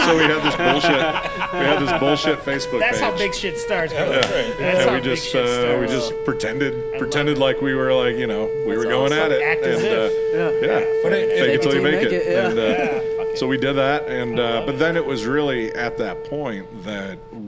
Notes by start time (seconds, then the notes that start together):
0.00 C#5
2.42 B4
3.40 A#4
3.86 B4
5.80 A4